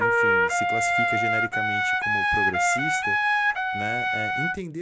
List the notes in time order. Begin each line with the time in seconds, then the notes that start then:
0.00 A#4
0.49 F5
1.51 F#5
2.01 G#5
2.53 F5
2.78 F#5
3.02 G#5
3.55 F#5